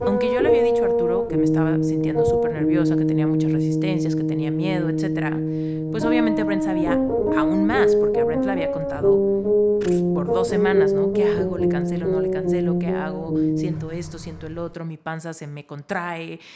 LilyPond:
\new Staff \with { instrumentName = "tuba" } { \time 4/4 \tempo 4 = 140 b4 ais2 dis4~ | dis4 ais4 dis2~ | dis1~ | dis2 dis'2 |
c'8 ais16 gis16 dis'4 gis4 ais8 c'8 | cis'4 g4 gis4 f4 | ais8 gis8 g4 gis8 fis8 f4 | fis4 f4 fis4 dis4 | }